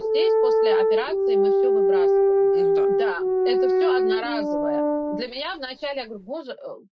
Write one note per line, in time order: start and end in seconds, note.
0.00 1.05 A4
1.07 3.16 G4
3.16 4.22 F#4
4.22 5.27 D4